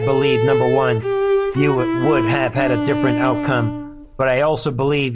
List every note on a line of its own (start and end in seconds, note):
0.00 1.01 A4
1.02 1.53 G4
1.55 1.77 F#4
1.77 2.52 E4
2.52 4.04 D4